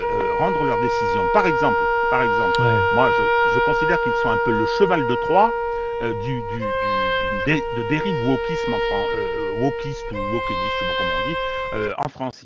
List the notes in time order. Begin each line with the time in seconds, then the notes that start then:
0.00 A#4
6.60 C5
7.48 A#4
10.13 C5